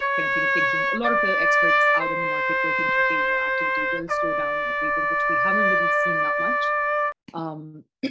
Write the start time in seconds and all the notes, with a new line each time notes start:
0.00 C#5
1.04 D5
2.00 C5
4.08 D5